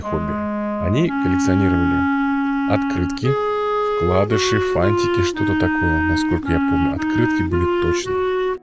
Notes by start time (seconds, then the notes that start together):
0.00 G#3
1.06 C#4
3.22 G#4
4.28 F#4
4.80 F4
5.33 D#4
6.41 C#4
6.95 D#4
7.49 F4
8.02 F#4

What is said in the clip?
хобби. Они коллекционировали открытки, Вкладыши, фантики, что-то такое, насколько я помню. Открытки были точно.